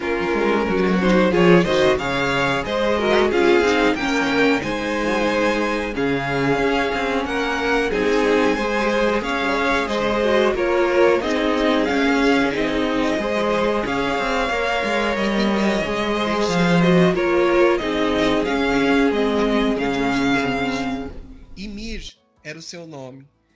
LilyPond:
<<
  \new Staff \with { instrumentName = "violin" } { \time 4/4 \tempo 4 = 91 ais'4. c''8 cis''8 dis''8 f''4 | dis''4 f''4 g''4 gis''4~ | gis''4 f''2 fis''4 | gis''2 f''4 dis''4 |
cis''4 dis''4 f''4 dis''4~ | dis''4 f''2 dis''4~ | dis''4 f''8 dis''8 cis''4 dis''4 | f''4 dis''4 f''2 | }
  \new Staff \with { instrumentName = "violin" } { \time 4/4 f'4 fis'4 gis'8 c''8 cis''4 | c''8 ais'8 gis'4 ais'4 c''4~ | c''4 gis'2 ais'4 | gis'4 c''4 cis''4 c''4 |
ais'4 gis'2. | c''4 cis''2.~ | cis''8 c''4. ais'4 gis'4~ | gis'1 | }
  \new Staff \with { instrumentName = "viola" } { \time 4/4 cis'4. dis'8 f'8 fis'8 gis'4~ | gis'8 fis'8 f'8 dis'8 cis'4 dis'4~ | dis'4 cis'2. | dis'4 gis'2~ gis'8 fis'8 |
f'4 dis'4 cis'4 dis'4 | gis'2 ais'2 | gis'4. fis'8 f'4 dis'4 | cis'4 c'4 cis'4 c'4 | }
  \new Staff \with { instrumentName = "cello" } { \time 4/4 ais8 gis8 fis4 f8 dis8 cis4 | gis4 cis'8 c'8 ais4 gis4~ | gis4 cis4 cis'8 c'8 ais4 | c'4 gis4 cis'4 gis4 |
ais4 c'4 cis'4 c'4 | gis4 cis'8 c'8 ais8 gis8 g4 | gis4 f4 ais4 c'4 | cis'4 gis4 cis2 | }
>>